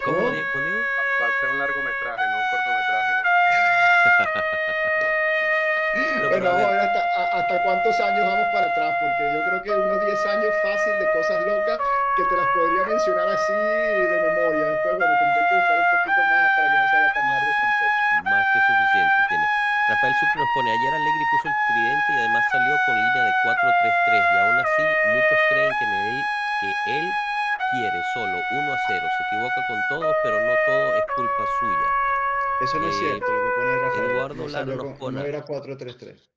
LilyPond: \new Staff \with { instrumentName = "trumpet" } { \time 4/4 \tempo 4 = 56 cis''2 fis''4 f''4 | dis''2 f''2~ | f''4 dis''2 cis''4 | dis''2 f''4 g''4 |
gis''4 g''4 gis''4 ais''4 | gis''4 fis''4 f''4 dis''4 | gis''4.~ gis''16 fis''2~ fis''16 | dis''4 cis''2 b'4 | }